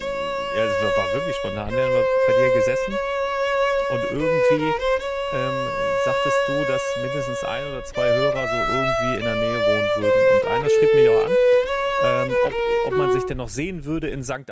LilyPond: \new Staff \with { instrumentName = "violin" } { \time 4/4 \tempo 4 = 144 cis''1 | c''2. cis''4~ | cis''2 b'4 ais'8 c''8 | cis''1~ |
cis''2. d''4 | e''2 d''2 | c''4 ais'8 a'4. b'4 | cis''4. b'8 ais'4 fis'4 | }